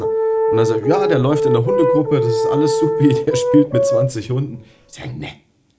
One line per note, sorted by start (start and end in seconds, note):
0.00 0.82 A4
0.82 1.23 G#4
1.26 1.65 A4
1.65 2.04 B4
2.04 3.27 A4
3.29 3.70 B4
3.71 4.12 C#5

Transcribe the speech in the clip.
Und dann sagt, ja, der läuft in der Hundegruppe, das ist alles supi, der spielt mit 20 Hunden. Ich sage, ne,